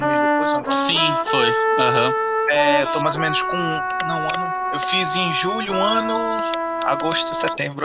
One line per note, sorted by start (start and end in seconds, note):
0.00 0.63 D4
0.64 0.94 C#4
0.94 1.26 E4
1.26 2.52 A4
2.54 2.83 D4
2.83 3.15 E4
3.16 5.69 F#4
5.70 7.58 E4